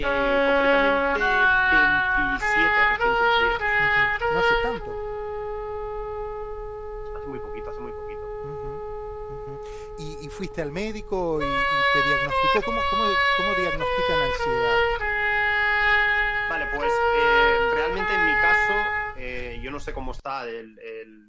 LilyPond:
\new Staff \with { instrumentName = "oboe" } { \time 4/4 \tempo 4 = 100 cis'2 fis'2 | gis'4 ais'4 gis'4 ais'4 | gis'1~ | gis'1~ |
gis'2. cis''4~ | cis''8 c''8 cis''2 b'4 | ais'4 gis'2. | ais'2 gis'2 | }